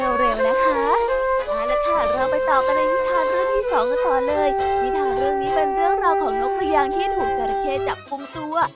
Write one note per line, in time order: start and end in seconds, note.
0.00 0.35 C#5
0.37 0.73 C5
0.73 1.07 A#4
1.07 1.44 C5
1.46 2.17 D5
2.17 3.61 C5
3.61 4.33 B4
4.33 7.94 G4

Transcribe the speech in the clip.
เร็วๆนะคะเอาละค่ะ เราไปต่อกันในนิทานเรื่องที่สองกันต่อเลยนิทานเรื่องนี้เป็นเรื่องราวของนกกระยางที่ถูกจระเข้จับกุมตัว